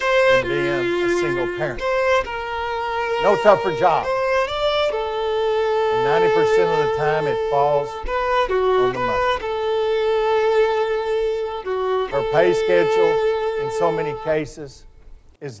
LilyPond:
\new Staff \with { instrumentName = "violin" } { \time 4/4 \tempo 4 = 134 c''4 f'2. | c''4 ais'2.~ | ais'4 c''4 d''4 a'4~ | a'1~ |
a'2 b'4 fis'4 | b'4 a'2.~ | a'2 fis'4 a'4~ | a'1 | }